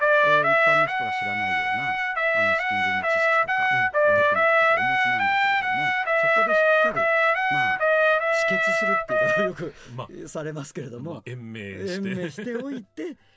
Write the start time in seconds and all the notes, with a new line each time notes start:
0.00 D5
0.43 E5
0.87 F#5
2.15 E5
2.59 F#5
3.03 E5
3.47 F#5
3.93 D5
4.35 E5
4.77 F#5
5.19 G5
5.62 F#5
6.05 E5
6.47 D#5
6.95 E5
7.35 F#5
7.79 D#5
8.20 E5
9.08 D#5